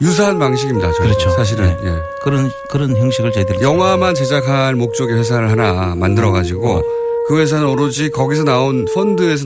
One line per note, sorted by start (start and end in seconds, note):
0.03 0.72 G#4
0.72 1.08 A#4
1.08 1.43 C5
1.43 2.87 C#5
2.88 4.69 C5
4.70 5.42 A#4
5.42 5.79 A4
5.80 6.52 F4
6.52 7.59 A#4
7.59 7.95 A4
7.96 8.67 A#4
8.67 9.39 A4